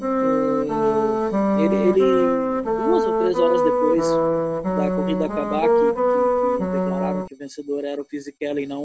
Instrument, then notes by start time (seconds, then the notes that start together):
bassoon
0.00 C4
0.68 A3
1.30 G3
1.98 C4
2.64 A3
3.33 B3
3.96 E3
4.63 F#3
5.27 G#3
5.60 A#3
5.94 B3
6.59 F#3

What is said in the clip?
Uh, ele, ele, duas ou três horas depois da corrida acabar, que, que, que, declararam que o vencedor era o Fisichella e não